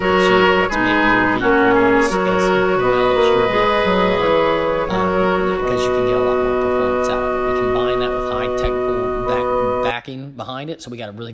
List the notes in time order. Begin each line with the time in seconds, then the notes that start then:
0.00 F#3 F#4 A#4 C#5
0.68 G#3 D#4 G#4 B4
1.38 A#3 C#4 F#4 C#5
1.74 G#4
2.08 F#3 F#4 A#4
2.77 B3 B4 D#5
3.14 A#3
3.48 G#3 G#4
3.84 F#3
4.17 E3 C#5
4.89 F#3 F#4 A#4
5.58 B2 B4 D#5
9.24 B3